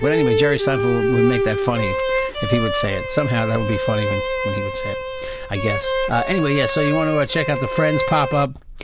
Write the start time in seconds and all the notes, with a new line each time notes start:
0.00 A4
0.58 G4
1.73 C5
2.34 D5
2.88 C5
5.53 C#5
5.81 C5
6.11 C#5
7.28 C5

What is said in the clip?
But anyway, Jerry Seinfeld would make that funny if he would say it. Somehow that would be funny when, when he would say it, I guess. Uh, anyway, yeah, so you want to uh, check out the Friends pop up.